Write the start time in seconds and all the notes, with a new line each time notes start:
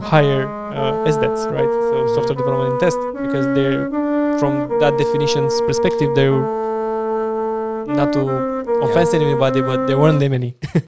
0.00 G#3
0.74 A3
1.55 A#3
2.34 B3
3.12 C#4
3.90 D4
4.68 A#3
6.29 A3
7.86 D4
8.25 C4
8.65 A#3
9.44 C4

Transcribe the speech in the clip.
hire uh, SDETs, right? So Mhm. software development and test, because they're from that definition's perspective, they're not to Yeah. anybody, but there weren't that many.